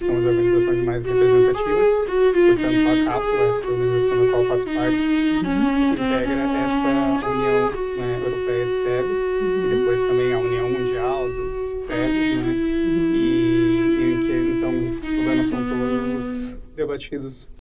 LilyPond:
\new Staff \with { instrumentName = "viola" } { \time 4/4 \tempo 4 = 116 f'2 fis'4 gis'4 | fis'8 f'8 dis'4 gis'4 fis'4~ | fis'4 dis'4. cis'4 c'8 | cis'2 gis'4 fis'4~ |
fis'1~ | fis'2. dis'4 | e'1~ | e'4 dis'4 b2 | }